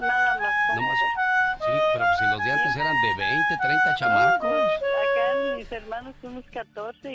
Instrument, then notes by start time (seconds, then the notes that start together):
clarinet
0.00 F#5
0.38 G#5
0.78 A#5
1.15 F#5
1.59 D#5
1.98 F5
2.16 F#5
2.37 G#5
2.77 A#5
3.18 G#5
3.58 F#5
3.99 F5
4.39 D#5
4.80 C#5